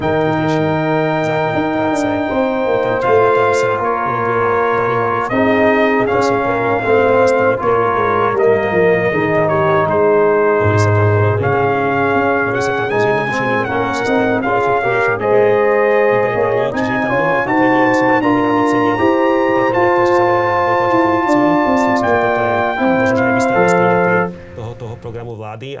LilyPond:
<<
  \new Staff \with { instrumentName = "trumpet" } { \time 4/4 \tempo 4 = 79 g''1 | f''4 cis''2 dis''4 | f''2 cis''4 dis''4~ | dis''8 cis''8 c''2 f''4~ |
f''8 fis''8 gis''4 fis''4 f''4 | dis''2 gis''4 a''4 | ais''2 a''2~ | a''4 g''4. f''4. | }
  \new Staff \with { instrumentName = "horn" } { \time 4/4 ais'2. c''4~ | c''4 ais'2 gis'4~ | gis'8 ais'8 c''4 ais'2 | gis'8 g'8 gis'2.~ |
gis'2 ais'4 gis'8 ais'8 | c''4. cis''8 dis''8 cis''8 c''4 | ais'4 c''2. | d''2 c''2 | }
  \new Staff \with { instrumentName = "trombone" } { \time 4/4 dis'1 | f'2. dis'4 | cis'4 c'4 f'4 ais4 | dis'2. cis'4~ |
cis'4 dis'8 c'8 cis'8 dis'8 f'8 g'8 | gis'2 dis'8 f'8 fis'4 | f'4 g'4 f'2~ | f'2 e'4 a'4 | }
  \new Staff \with { instrumentName = "tuba" } { \time 4/4 dis2 dis'8 d'8 c'8 ais8 | a4 ais2 c'4 | cis'4 a4 ais8 gis8 g8 f8 | dis4 gis4 gis,4 cis4 |
cis'4 gis4 ais8 c'8 cis'4 | gis4. ais8 c'8 cis'8 dis'4 | d'4 e'4 f'4. e'8 | d'8 c'8 ais4 c'4 f4 | }
>>